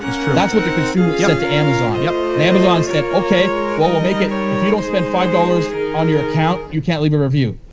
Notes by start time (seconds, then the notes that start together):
0.00 A#3 C#4 A#4 F#5
0.49 C4 D#4
0.95 C#4 F4 G#4 F5
1.42 A#4
1.92 A3 C5 D#5
2.86 A#3 A#4 C#5
3.36 G#3
3.80 G3 D#4 D#5
4.29 C#5
4.76 G#3 G#4 C5
5.72 D#3 A#4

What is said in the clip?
That's true. That's what the consumer yep. said to Amazon. Yep. And Amazon said, okay, well, we'll make it. If you don't spend five dollars on your account, you can't leave a review.